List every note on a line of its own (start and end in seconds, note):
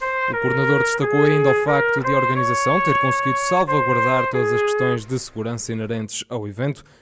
0.00 0.33 C5
0.33 1.00 A#4
1.01 1.66 G#4
1.66 2.00 A#4
2.03 2.35 C5
2.35 3.67 C#5
3.67 4.33 C5
4.33 5.00 G#4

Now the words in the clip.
O coordenador destacou ainda o facto de a organização ter conseguido salvaguardar todas as questões de segurança inerentes ao evento,